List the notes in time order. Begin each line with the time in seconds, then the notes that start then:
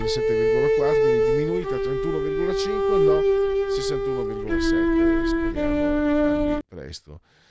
0.00 A4
1.63 G4
4.48 E4
5.54 D4